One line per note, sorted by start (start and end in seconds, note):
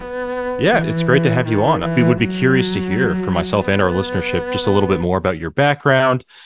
0.00 0.70 B3
0.72 1.45 E3
1.45 1.81 D#3
1.81 2.17 E3
2.17 3.60 F#3
3.60 5.04 B3